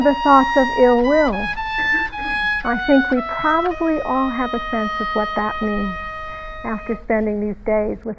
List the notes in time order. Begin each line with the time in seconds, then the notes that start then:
0.00 A#5
1.03 B5
1.32 G#5
1.55 A5
2.12 G#5
2.63 F#5
3.16 E5
3.70 D#5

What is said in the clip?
the thoughts of ill will. I think we probably all have a sense of what that means after spending these days with